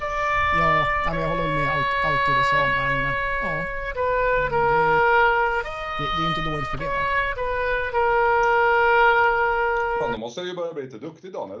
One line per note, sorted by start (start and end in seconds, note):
0.00 1.11 D5
1.11 3.94 C#5
3.95 4.50 B4
4.50 5.63 A#4
5.63 6.77 D#5
6.79 7.35 C#5
7.36 7.92 B4
7.92 10.17 A#4